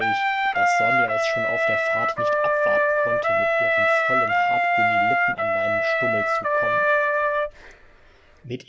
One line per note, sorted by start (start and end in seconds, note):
0.00 0.54 G5
0.54 1.08 F5
1.08 2.15 E5
2.16 3.23 D5
3.23 4.28 E5
4.28 5.35 F5
5.37 6.43 E5
6.43 7.50 D5